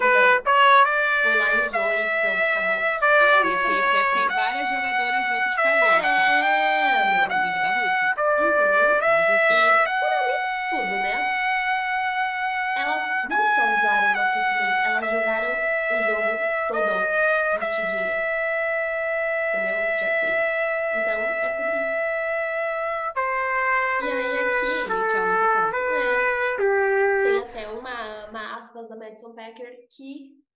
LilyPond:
\new Staff \with { instrumentName = "trumpet" } { \time 4/4 \tempo 4 = 70 b'8 cis''8 d''4 e''4. d''8 | cis''4 fis''4. e''8 fis''8 g''8~ | g''8 fis''4 d''4 e''4 fis''8~ | fis''2.~ fis''8 gis''8~ |
gis''8 fis''4 e''2 dis''8~ | dis''8 e''2.~ e''8~ | e''2. c''4 | b'4 a'4 b'4 g'4 | }